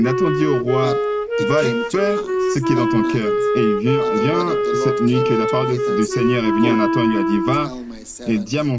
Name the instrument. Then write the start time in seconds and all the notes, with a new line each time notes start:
clarinet
0.00 F#4
0.64 G#4
1.27 A#4
1.94 G#4
2.24 F#4
2.59 E4
3.19 G#4
3.82 A4
4.45 G#4
5.11 A4
5.74 G#4
6.07 F#4
6.40 E4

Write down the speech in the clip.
Nathan dit au roi, va et fais ce qui est dans ton cœur. Et il vient, vient cette nuit que la parole du Seigneur est venue à Nathan et lui a dit, va et dis à mon